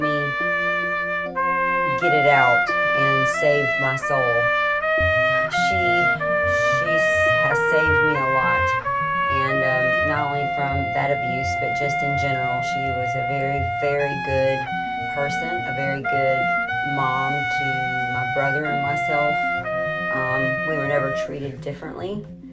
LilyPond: \new Staff \with { instrumentName = "trumpet" } { \time 4/4 \tempo 4 = 90 d''2 c''4 f''4 | d''4 e''4 d''4~ d''16 dis''8.~ | dis''16 f''4 d''4 dis''4 ais'8.~ | ais'16 c''4 cis''4 dis''4 f''8.~ |
f''1~ | f''4 gis''4 fis''2 | f''4 fis''2. | f''4. dis''2~ dis''8 | }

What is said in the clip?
me get it out and saved my soul. She she has saved me a lot, and um, not only from that abuse, but just in general. She was a very very good person, a very good mom to my brother and myself. Um, we were never treated differently.